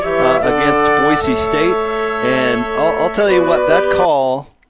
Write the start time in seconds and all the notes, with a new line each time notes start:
0.00 E3 G4 C#5 E5
0.41 D3 A4 D5 F#5
1.20 A3 C#5 E5
3.25 B3 F#4 B4 D5
3.67 G4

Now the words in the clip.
uh, against Boise State. And I'll, I'll tell you what, that call